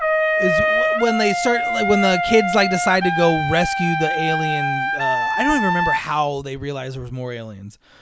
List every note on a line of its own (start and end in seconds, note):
0.00 0.98 D#5
0.98 2.98 F5
3.00 4.99 G5
4.99 5.99 A5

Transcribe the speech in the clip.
is when they start like when the kids like decide to go rescue the alien. Uh, I don't even remember how they realized there was more aliens,